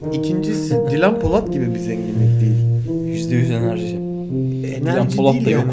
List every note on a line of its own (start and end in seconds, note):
0.02 0.69 D#3
0.69 1.41 A#3
1.44 2.14 F3
2.14 2.85 A#2
2.85 3.56 E3
3.59 4.29 F3
4.29 5.69 C3